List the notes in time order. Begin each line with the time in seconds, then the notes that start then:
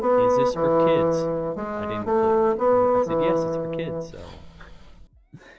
0.00 B3
0.54 E3
1.55 G#3
2.05 A3
2.57 B3
3.05 E3